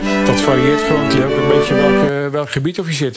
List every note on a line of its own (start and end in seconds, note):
0.00 0.42 G3
0.00 0.83 D4
0.00 0.41 B4
0.00 0.24 E5
0.24 0.32 F#5
0.32 0.42 G5
0.41 0.85 A3
0.41 1.03 A4
0.41 1.25 E5
0.83 1.26 A2
0.83 1.25 C#4
1.07 1.28 G4
1.26 1.68 D3
1.26 1.66 A3
1.26 1.68 F#4
1.26 2.09 D5
1.66 2.09 G3
1.66 2.07 B3
1.66 2.09 G4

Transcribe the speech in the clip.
Dat varieert gewoon. Het ligt ook een beetje welk, welk gebied of je zit.